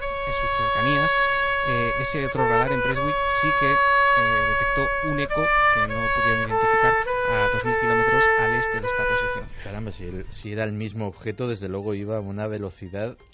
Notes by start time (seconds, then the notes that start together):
0.00 C#5
2.36 A4
2.65 B4
2.94 C#5
5.29 D5
5.88 C#5
6.49 A4
7.05 B4
7.64 A4
8.83 B4